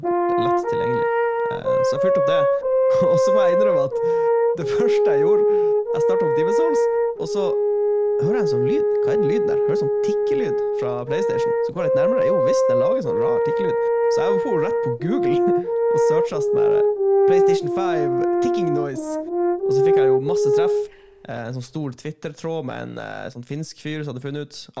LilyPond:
\new Staff \with { instrumentName = "horn" } { \time 4/4 \tempo 4 = 92 f'4 ais'4. c''8 cis''4 | c''2 ais'4 gis'4~ | gis'4 ais'2 gis'4~ | gis'1~ |
gis'4 ais'4 c''2 | ais'2. f'4 | ais'4 gis'4 g'4 f'4~ | f'4 dis'8 f'8 g'4 gis'4 | }